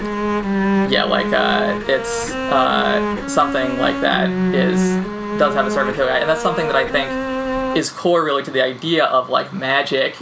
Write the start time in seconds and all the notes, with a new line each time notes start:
0.00 G#3
0.43 G3
0.89 G#3
1.81 A#3
2.30 C4
2.70 G#3
3.20 C#4
4.11 F#3
5.03 G#3
5.95 A#3
6.89 C4